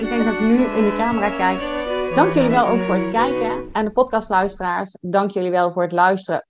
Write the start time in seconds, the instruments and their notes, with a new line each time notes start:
0.00 cello D4, viola D4, violin F#4 F#5
0.53 cello G#3, violin B4 E5
1.06 cello A#3, viola C#4, violin C#5
1.59 cello B3, viola D4, violin D5
1.85 viola F#4, violin B4
2.09 cello E3, viola G4, violin C#5
2.37 viola C#4, violin A#4 D5
2.48 violin G#4 E5
2.61 cello F#3, viola F#4, violin A#4 C#5
2.87 viola E4
3.12 cello B2, viola D#4, violin F#4 B4